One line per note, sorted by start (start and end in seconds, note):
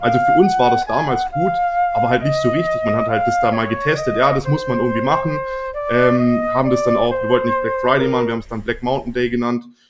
0.00 0.39 F5
0.39 0.83 F#5
0.86 1.06 G#5
1.06 1.28 F#5
1.31 2.20 F5
2.20 3.08 D#5
3.08 3.52 F5
3.52 3.95 C#5
3.95 4.39 D#5
4.44 5.74 C5
5.74 6.17 D5
6.17 6.62 D#5
6.63 7.08 D5
7.09 7.96 C5
7.96 8.40 A#4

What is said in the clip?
Also für uns war das damals gut, aber halt nicht so richtig. Man hat halt das da mal getestet, ja, das muss man irgendwie machen. Ähm, haben das dann auch, wir wollten nicht Black Friday machen, wir haben es dann Black Mountain Day genannt.